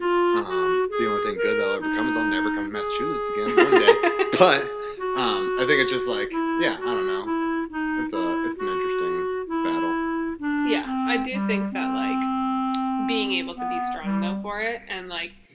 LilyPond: \new Staff \with { instrumentName = "clarinet" } { \time 4/4 \tempo 4 = 133 f'4 fis'4 gis'4 ais'4 | dis'2 gis'2~ | gis'2. fis'4~ | fis'2 e'4 fis'4 |
e'4 dis'4 e'4 fis'4~ | fis'4 e'2 d'4 | c'4 g4 c'2~ | c'2 b4 g4 | }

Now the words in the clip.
Um, the only thing good that I'll ever come is I'll never come to Massachusetts again one day. but um, I think it's just like yeah, I don't know. It's a it's an interesting battle. Yeah, I do think that like being able to be strong though for it and like